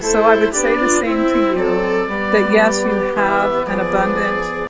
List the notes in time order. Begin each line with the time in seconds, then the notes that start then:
0.00 A3 E4 A4 C5
0.51 B3 D4 G4 D5
0.80 F4
1.04 C4 E4 E5
1.55 F#3 A4 D5
2.07 G3 B3 G4
3.15 E3 E5
3.65 F3 G#4 D5